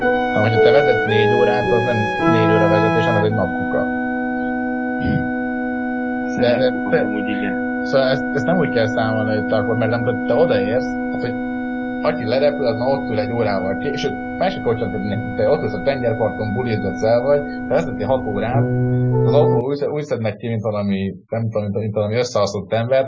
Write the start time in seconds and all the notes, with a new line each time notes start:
0.00 B3 D#4 B4 F#5
0.53 A3
1.07 G#3 G#5
1.64 F#3
2.19 E3 E4
3.25 B3 D#4 F#5
18.53 B2
19.10 A4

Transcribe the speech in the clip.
Ha hogyha te vezetsz négy órát, az nem négy óra vezetés, hanem az egy napkuka. De, de, de, úgy igen. Szóval ezt, ezt, nem úgy kell számolni, hogy akkor, mert nem tudod, te odaérsz, hát, hogy aki lerepül, az már ott ül egy órával ki, és másik hogy te ott ülsz a tengerparton, bulizgatsz el vagy, ha vezetni 6 órát, az autó úgy, úgy szednek ki, mint valami, nem tudom, mint, mint valami összealszott ember,